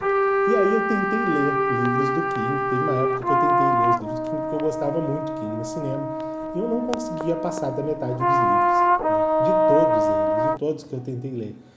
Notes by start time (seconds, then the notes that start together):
0.01 G4
3.21 F4
4.00 D#4
8.19 F4
9.02 D#4